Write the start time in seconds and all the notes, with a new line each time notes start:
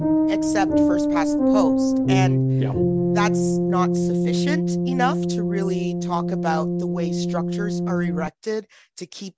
0.00 D#4
0.70 D4
1.38 C4
2.05 C3
2.74 F3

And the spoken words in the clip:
except first past the post. And yeah. That's not sufficient enough to really talk about the way structures are erected to keep